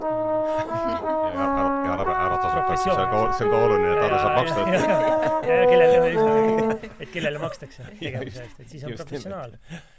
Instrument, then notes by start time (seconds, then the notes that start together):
trombone
0.00 D#4
0.67 E4
1.02 D#4
1.33 C#4
2.05 F#4
3.41 G#4
4.09 F#4
4.42 E4
4.78 D#4
5.43 B3
6.11 A3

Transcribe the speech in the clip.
eest, mida ta teeb. ja ära, ja ära, ära tasutakse, see on ka, see on ka oluline, et arve saab maksta. ja, ja, ja, ja kellele, et kellele makstakse tegevuse eest, et siis on professionaal.